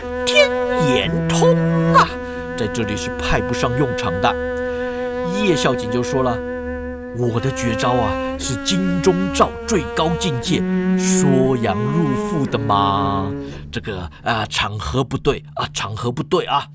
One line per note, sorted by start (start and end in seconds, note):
0.00 1.02 B3
1.04 2.06 E3
2.07 7.37 B3
7.37 8.39 C4
8.43 9.43 C#4
9.43 10.45 A#3
10.46 11.45 F#3
11.45 12.46 G#3
12.49 13.50 C#3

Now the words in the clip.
天眼通啊，在这里是派不上用场的。”叶孝景就说了：“我的绝招啊，是金钟罩最高境界。”缩阳入腹的嘛？这个啊，场合不对啊，场合不对啊。